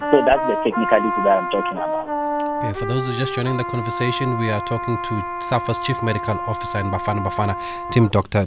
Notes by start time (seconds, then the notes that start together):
0.00 D4
0.34 D#4
0.72 F4
1.76 D#4
2.05 D4
2.74 G4
3.45 F4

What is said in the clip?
So that's the technicality that I'm talking about. Okay, for those who are just joining the conversation, we are talking to SAFA's Chief Medical Officer in Bafana Bafana, Team Dr.